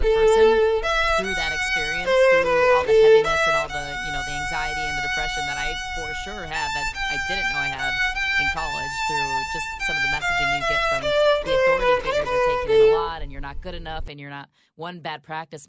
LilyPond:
\new Staff \with { instrumentName = "violin" } { \time 4/4 \tempo 4 = 147 a'2 e''4 fis''4~ | fis''4 c''4 b'4 a'4 | e''4 fis''2.~ | fis''1 |
a''4 g''2 fis''4 | g''4 a''2. | g''4 f''4 e''4 d''4 | c''4 b'8 c''16 d''16 b'4 a'4 | }